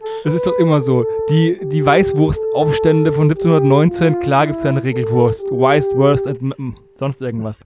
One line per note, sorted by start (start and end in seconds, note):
0.00 0.24 A4
0.24 0.76 B4
0.77 1.54 A4
1.57 2.32 G4
2.32 3.34 A4
3.34 3.86 G4
3.86 4.35 F4
4.35 4.87 E4
4.90 5.38 A4
5.38 6.41 G4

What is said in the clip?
Es ist doch immer so. Die, die Weißwurstaufstände von 1719, klar gibt's da eine Regelwurst. Weißt, Worst and, sonst irgendwas.